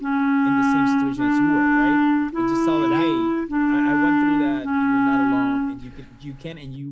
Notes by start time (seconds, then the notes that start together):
0.00 C#4
1.15 D4
2.32 E4
3.48 D4
4.61 C#4